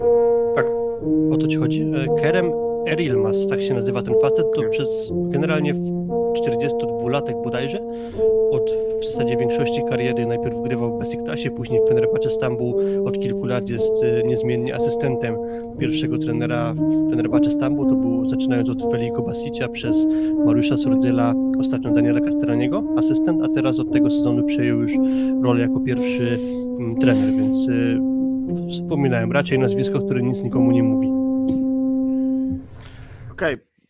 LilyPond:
\new Staff \with { instrumentName = "tuba" } { \time 4/4 \tempo 4 = 59 ais4 dis4 ais4 g4 | a4 f4 ais2 | a4 ais2~ ais8 a8~ | a8 g4 a4 ais4 dis8~ |
dis8 dis'8 d'8 c'4 ais4 dis'8 | d'8 c'4 d'4 dis'4 d'8~ | d'8 c'4 b4 c'4. | f4 g4 c'2 | }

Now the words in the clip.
Tak. O to ci chodzi? E, Kerem Erilmas, tak się nazywa ten facet, to Nie. przez generalnie 42-latek bodajże od w zasadzie większości kariery najpierw grywał w Besiktasie, później w Fenerbahce Stambuł, od kilku lat jest y, niezmiennie asystentem pierwszego trenera w Fenerbahce Stambuł, to był zaczynając od Feliko Basicia przez Mariusza Surdyla, ostatnio Daniela Castellaniego, asystent, a teraz od tego sezonu przejął już rolę jako pierwszy mm, trener, więc y, wspominałem, raczej nazwisko, które nic nikomu nie mówi. Okej, okay.